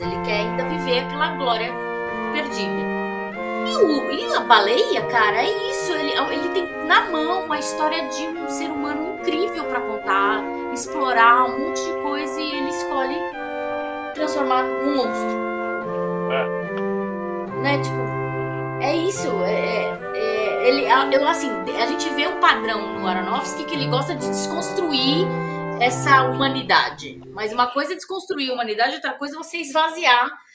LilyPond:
<<
  \new Staff \with { instrumentName = "trumpet" } { \time 4/4 \tempo 4 = 72 c''2 d''4 dis''4 | f''8 dis''8 d''4 dis''2~ | dis''4 gis''4 f''2~ | f''4 e''2 a''4 |
g''4 e''4 f''4 d''4~ | d''4 c''2 f''4 | d''8 f''8 e''4 d''4 c''4~ | c''4 b'4 c''4 a'4 | }
  \new Staff \with { instrumentName = "saxophone" } { \time 4/4 a'2 ais'2 | c''4 ais'2. | gis'8 ais'8 c''4 gis'4 cis''8 c''8 | ais'4 c''2. |
d''4 c''2. | b'4 g'2 c''4 | d''4 a'2.~ | a'4 g'2. | }
  \new Staff \with { instrumentName = "horn" } { \time 4/4 f'2. g'4 | f'2 g'4. f'8 | dis'2 cis'8 dis'8 f'8 gis'8 | g'8 f'8 g'2 f'4 |
d'4 g'4 f'4 a'4 | g'8 f'8 e'2 a'4 | g'4. e'8 f'4 e'4 | d'2 c'8 d'8 e'4 | }
  \new Staff \with { instrumentName = "double bass" } { \time 4/4 f2 ais8 a8 g4 | a4 ais4 dis4 dis'8 cis'8 | c'8 ais8 gis4 cis'8 c'8 ais8 c'8 | cis'4 c'2 f'4 |
b4 c'4 a4 f4 | g4 c2 f4 | b4 cis'4 d'4 a8 g8 | fis8 d8 g8 fis8 e4 c4 | }
>>